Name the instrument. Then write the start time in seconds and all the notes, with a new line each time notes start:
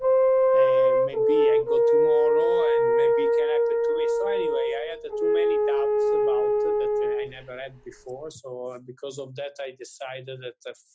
horn
0.00 C5
1.12 A4
1.66 A#4
5.09 G#4